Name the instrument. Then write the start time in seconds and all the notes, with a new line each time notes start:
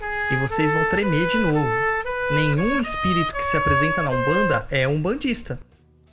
oboe
0.00 G#4
0.50 A4
1.01 B4
1.55 A4
2.04 B4
2.56 C#5
2.83 D#5
3.33 C#5
4.10 C5